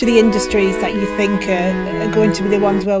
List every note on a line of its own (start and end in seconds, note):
0.00 0.47 B3
0.00 1.88 D#4
0.00 0.94 F#4
0.00 2.84 B4
0.47 0.94 A3
0.94 1.42 G#3
0.94 2.84 G#4
1.42 1.90 F#3
1.88 2.37 E3
1.88 2.36 E4
2.36 2.84 D#3
2.36 2.84 F#4